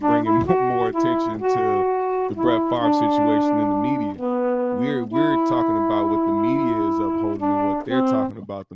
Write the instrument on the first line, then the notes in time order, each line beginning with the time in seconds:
saxophone
0.01 D4
0.23 E4
0.44 F#4
0.90 E4
1.38 F#4
2.33 E4
2.78 D4
4.15 B3
5.08 E4
7.37 D4
7.86 C4